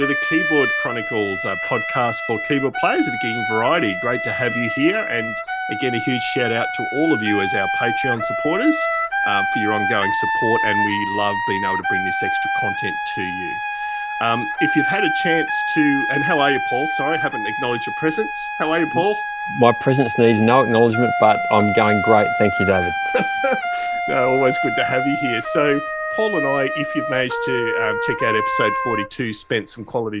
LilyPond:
\new Staff \with { instrumentName = "trumpet" } { \time 4/4 \tempo 4 = 66 d''4 e''2 fis''4 | e''2 fis''2 | g''4 e''4 g''4 a''4 | ais''4 g''4 gis''2 |
g''4 gis''4 g''4 gis''4~ | gis''2. f''4~ | f''4 g''4 f''2 | dis''2 ais'4 c''4 | }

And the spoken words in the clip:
of the Keyboard Chronicles, a podcast for keyboard players of the gigging variety. Great to have you here. And again, a huge shout out to all of you as our Patreon supporters um, for your ongoing support. And we love being able to bring this extra content to you. Um, if you've had a chance to, and how are you, Paul? Sorry, I haven't acknowledged your presence. How are you, Paul? My presence needs no acknowledgement, but I'm going great. Thank you, David. no, always good to have you here. So, Paul and I, if you've managed to um, check out episode 42, spent some quality